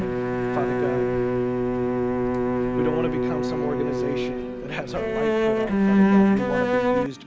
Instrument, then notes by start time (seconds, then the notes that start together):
cello
0.00 B2
4.96 A3
5.69 G3
6.37 B3